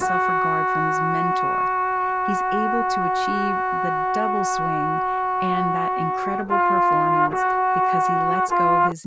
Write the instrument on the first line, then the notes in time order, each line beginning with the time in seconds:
trombone
0.00 F#4
6.49 F4
7.31 F#4
8.50 F4